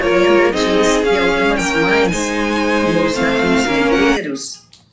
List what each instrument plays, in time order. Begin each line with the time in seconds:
0.00 cello A#3, viola F4, violin A#4 C#5
0.51 cello C4, viola D#4, violin G#4 D#5
1.03 cello C#4, viola C#4, violin F5
1.56 cello A#3, violin A#4 G5
2.07 cello G#3, viola D#4, violin C5 G#5
3.11 cello A3, viola C4, violin F5
3.64 cello A#3, viola C#4, violin A#4
3.91 violin F#5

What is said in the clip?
a lenda diz que algumas mães nos navios negreiros